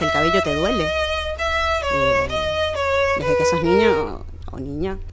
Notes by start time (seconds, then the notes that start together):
0.00 E5
0.44 D#5
1.38 E5
1.82 C#5
2.29 D#5
2.75 C#5
3.20 B4
3.63 A#4